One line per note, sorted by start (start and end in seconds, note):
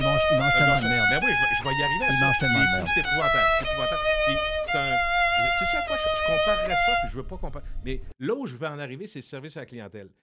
0.00 0.40 D#5
0.40 0.80 F5
0.81 1.21 F#5
1.21 1.61 G#5
1.64 2.01 A#5
2.01 2.40 G#5
2.40 2.80 F#5
2.85 3.04 G#5
3.04 3.21 F#5
3.21 3.62 E5
3.64 4.65 D#5
4.67 5.87 F5
5.87 6.68 D#5
6.69 7.09 F5